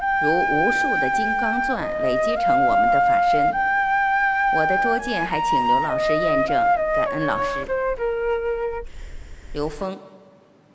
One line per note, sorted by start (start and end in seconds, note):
0.00 1.76 G5
1.78 2.36 D#5
2.36 3.51 F5
3.51 4.98 G5
4.98 5.28 G#5
5.29 5.88 A#5
5.88 6.47 D#5
6.47 6.76 F5
6.76 7.05 D#5
7.05 7.64 C#5
7.67 7.97 C5
7.97 8.85 A#4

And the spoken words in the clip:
如无数的金刚钻累积成我们的法身。我的拙见还请刘老师验证，感恩老师。刘峰，